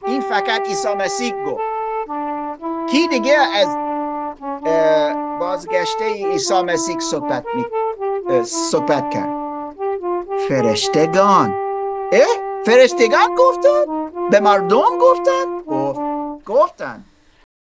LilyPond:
\new Staff \with { instrumentName = "saxophone" } { \time 4/4 \tempo 4 = 117 g'2. a'4 | d'4 e'2 d'4~ | d'8 cis'8 d'2 a'4 | g'8 f'8 e'4 d'8 ais'8 a'8 g'8 |
f'8 e'8 d'2 g'8 f'8 | g'8 gis'8 g'2.~ | g'4 f'2 dis'8 f'8 | g'4 f'4. dis'8 d'4 | }